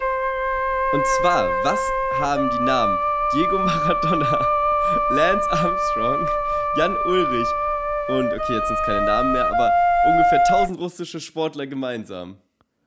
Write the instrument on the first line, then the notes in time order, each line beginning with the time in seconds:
flute
0.00 C5
2.34 D5
8.37 D#5
9.51 F5